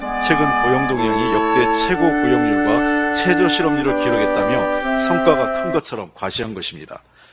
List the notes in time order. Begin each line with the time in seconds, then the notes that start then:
0.00 G#3 B3 D5 G#5
0.94 A3 E4 C#5 A5
1.91 D4 A4 F#5
3.84 B3 G4 D5
4.81 C4 E5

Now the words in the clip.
최근 고용 동향이 역대 최고 고용률과 최저 실업률을 기록했다며 성과가 큰 것처럼 과시한 것입니다.